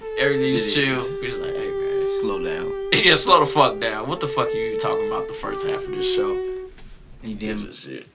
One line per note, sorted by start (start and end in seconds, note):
0.00 0.82 A4
0.82 4.16 G4
4.16 5.41 A4
5.44 5.84 G4
5.84 6.67 F#4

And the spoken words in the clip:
Everything's It chill. is. We're just like, hey man, Slow down. yeah, slow the fuck down. What the fuck are you talking about the first half of this show? And then shit.